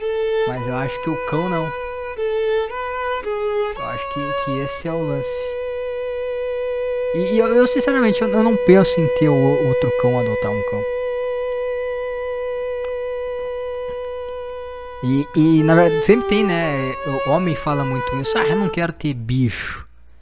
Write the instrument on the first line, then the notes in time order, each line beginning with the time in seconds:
violin
0.00 A4
0.56 B4
2.16 A4
2.69 B4
3.23 G#4
3.75 C#5
4.86 B4
15.56 A4
16.09 G4
16.60 C#5
17.70 B4
18.22 A4